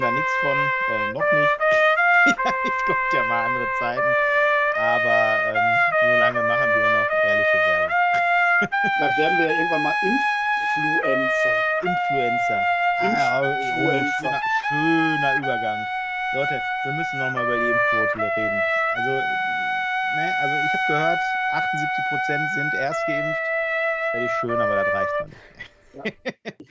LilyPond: \new Staff \with { instrumentName = "trumpet" } { \time 4/4 \tempo 4 = 76 c''4. d''8 dis''8 f''8 c''4~ | c''4 d''4 dis''4 f''8 dis''8 | d''4 dis''4 f''4 g''4 | gis''2 dis''4 f''4~ |
f''4 fis''4 gis''16 a''16 gis''4 fis''8~ | fis''2 d''4 e''4 | fis''1~ | fis''4 e''2 d''4 | }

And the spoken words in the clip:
da nichts von, äh, noch nicht. Vielleicht kommt ja mal andere Zeiten, aber ähm, solange machen wir noch ehrliche Werbung. Vielleicht werden wir ja irgendwann mal Impffluencer. Influencer. Ah, oh, Influencer. schöner, schöner Übergang. Leute, wir müssen nochmal über die Impfquote reden. Also, ne, also ich habe gehört, 78 Prozent sind erst geimpft. Das ist schön, aber das reicht noch nicht. Ich